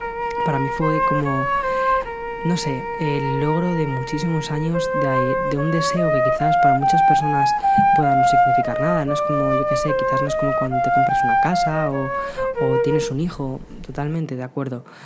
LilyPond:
\new Staff \with { instrumentName = "flute" } { \time 4/4 \tempo 4 = 146 ais'2 c''4 cis''4 | c''4 ais'2.~ | ais'2.~ ais'8 c''8~ | c''4. cis''4 dis''4 f''8~ |
f''8 g''4 gis''4 g''4 f''8~ | f''4 dis''4 d''2 | c''4 dis''4 f''4 g''4 | f''8 dis''8 cis''4 c''8 ais'4. | }